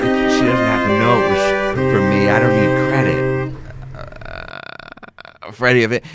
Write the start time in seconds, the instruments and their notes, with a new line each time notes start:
0.00 tuba C4, cello D#4, trumpet G4, violin D#5
0.46 cello F4, trumpet C5
0.86 tuba G3, cello G4, violin D5
1.29 trumpet B4
1.74 tuba C3, cello D#4, trumpet G4, violin C5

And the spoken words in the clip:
It, she doesn't have to know it was for me. I don't need credit uh, for any of it.